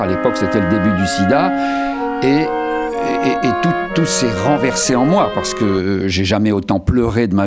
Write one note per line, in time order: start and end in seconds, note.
0.00 0.97 C4
0.00 0.96 D#4
0.00 1.91 G#4
0.00 0.97 D#5
0.96 2.41 C#4
0.96 1.94 C#4
0.96 1.94 F5
1.91 2.40 A#4
1.91 2.92 F#5
1.97 3.40 A#3
2.43 2.91 D#4
2.43 2.91 C5
2.91 3.40 C#4
2.91 4.35 C#5
2.91 3.89 F5
3.40 3.87 G#3
3.40 3.88 F4
3.87 4.83 F#3
3.87 4.85 A#4
3.87 5.79 D#5
4.35 4.59 C5
4.59 4.83 A#4
4.84 5.79 G#3
4.84 5.32 G#4
4.84 5.79 C5
5.32 5.79 F#4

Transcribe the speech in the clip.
À l'époque, c'était le début du sida. Et et, tout, tout s'est renversé en moi parce que j'ai jamais autant pleuré de ma